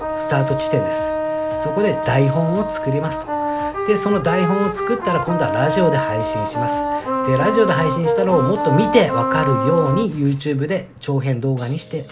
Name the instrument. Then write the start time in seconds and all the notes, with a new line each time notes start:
trombone
0.00 D#4
3.26 D4
3.74 G4
4.24 G#4
4.75 G4
5.01 F4
5.27 D#4
6.52 D4
7.04 C4
8.02 A#3
8.29 C4
8.54 D4
9.07 C4